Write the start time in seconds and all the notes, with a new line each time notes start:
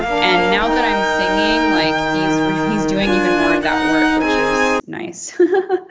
0.00 A#3 A#4 F5
0.06 D4
0.58 D#4 G5
1.82 D#3
2.98 F4 G#5
3.06 D4
3.62 D#4 F#5
4.20 C4 G#4 G#5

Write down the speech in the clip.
And now that I'm singing, like he's he's doing even more of that work, which is nice.